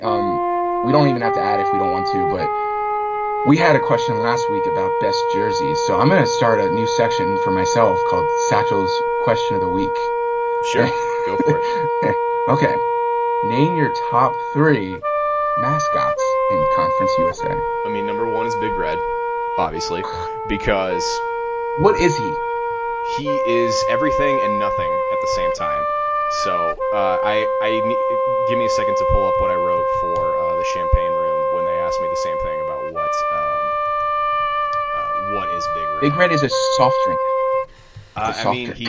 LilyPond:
\new Staff \with { instrumentName = "saxophone" } { \time 4/4 \tempo 4 = 51 f'4 g'4 gis'4 ais'4~ | ais'1~ | ais'1~ | ais'8. d''4 c''4 ais'4~ ais'16~ |
ais'8. a'4 ais'2 c''16~ | c''4.~ c''16 d''4 c''4~ c''16~ | c''1 | d''2. c''4 | }